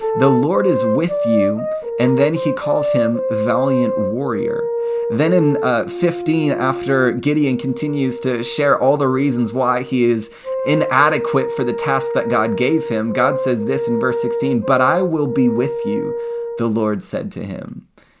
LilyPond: \new Staff \with { instrumentName = "horn" } { \time 4/4 \tempo 4 = 115 a'4 c''4 d''4 dis''8 ais'8~ | ais'8 c''8 d''4 c''2 | ais'2 a'4 f'4~ | f'2 ais'2~ |
ais'1 | c''4 ais'2.~ | ais'4 c''4 ais'2 | c''4 ais'2. | }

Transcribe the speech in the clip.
The Lord is with you. And then he calls him valiant warrior. Then in uh, 15, after Gideon continues to share all the reasons why he is inadequate for the task that God gave him, God says this in verse 16 But I will be with you, the Lord said to him.